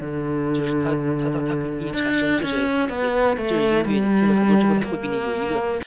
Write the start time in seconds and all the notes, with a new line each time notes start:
0.00 D3
1.93 D4
2.42 C#4
2.89 B3
3.37 A3
3.84 G3
4.83 A#3